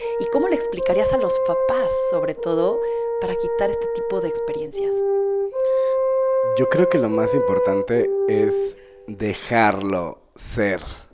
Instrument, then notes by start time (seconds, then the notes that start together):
horn
0.00 A#4
0.77 C5
2.37 A#4
4.73 G4
5.52 C5
7.09 B4
7.94 G4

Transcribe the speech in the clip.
¿Y cómo le explicarías a los papás, sobre todo, para quitar este tipo de experiencias? Yo creo que lo más importante es dejarlo ser.